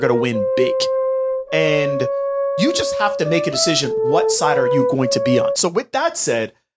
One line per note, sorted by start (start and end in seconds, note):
0.00 0.29 A#4
0.31 1.47 C5
1.47 3.24 C#5
3.24 3.52 D5
3.52 3.82 E5
3.83 4.38 A4
4.38 4.97 B4
4.97 5.56 C#5